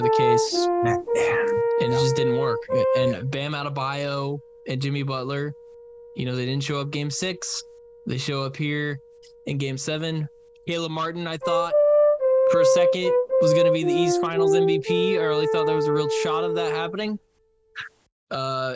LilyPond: \new Staff \with { instrumentName = "horn" } { \time 4/4 \tempo 4 = 113 a'4 f'4 ais'2~ | ais'4 c''4 ais'2~ | ais'1~ | ais'1~ |
ais'1~ | ais'4. c''8 d''4 c''4~ | c''8 b'8 c''4 f'4 g'4 | a'1 | }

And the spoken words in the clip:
the case, and it just didn't work. And Yeah. Bam Adebayo and Jimmy Butler, you know, they didn't show up game six. They show up here in game seven. Caleb Martin, I thought for a second was going to be the East Finals MVP. I really thought there was a real shot of that happening. Uh,